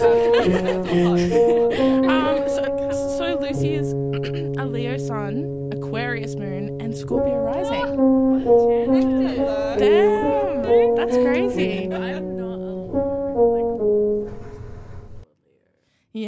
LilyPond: \new Staff \with { instrumentName = "tuba" } { \time 4/4 \tempo 4 = 135 ais4 fis4 f4 ais4 | c'4 cis'2. | cis1~ | cis1 |
cis'2 c'4 ais4 | c'4 cis'4 gis4 cis'4 | ais4 b4 fis2~ | fis4 cis'4 ais4 gis4 | }